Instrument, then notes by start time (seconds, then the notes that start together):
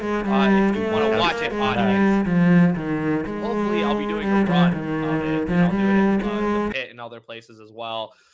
cello
0.00 G#3
0.24 G3
0.74 A3
1.26 A#3
1.50 G#3
1.75 G3
2.25 F3
2.75 D#3
3.25 G#3
4.21 G3
4.47 F3
4.73 D#3
5.47 F3
5.70 G3
6.22 G#3